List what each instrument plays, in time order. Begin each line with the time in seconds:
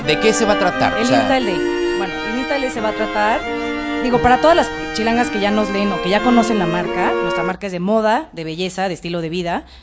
0.00 double bass B3, viola D4, oboe G4, violin D5
0.71 double bass C4, viola C4, violin D#5
1.38 double bass D4, viola F4, oboe A#4, violin A#5
2.05 double bass D#4, viola D#4, violin G5
2.76 double bass G#3, oboe C5, violin F5
3.42 double bass A#3, viola D4, oboe A#4
4.08 double bass D#3, viola D#4, violin G5
4.77 double bass D#4
5.13 double bass D4
5.46 double bass C4, oboe C5
5.86 double bass A#3
6.14 double bass A3, viola F4, violin F5
6.50 violin D#5
6.85 double bass A#3, oboe A#4, violin C#5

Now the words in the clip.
¿De qué se va a tratar? O El sea, Install Day. Bueno, el Install Day se va a tratar, digo, para todas las chilangas que ya nos leen o que ya conocen la marca, nuestra marca es de moda, de belleza, de estilo de vida.